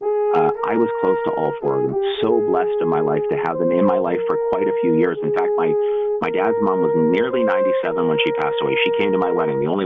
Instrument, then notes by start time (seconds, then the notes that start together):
horn
0.01 G#4
0.55 A#4
1.61 G#4
1.91 G4
2.14 G#4
3.51 C5
4.05 A#4
5.13 G#4
6.21 A#4
7.29 C5
7.82 A#4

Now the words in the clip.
uh, I was close to all four of them. So blessed in my life to have them in my life for quite a few years. In fact, my my dad's mom was nearly 97 when she passed away. She came to my wedding, the only